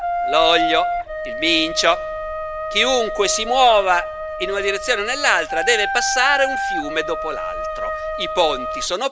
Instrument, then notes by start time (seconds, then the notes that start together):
flute
0.00 F5
1.05 D#5
5.48 G5
6.82 D#5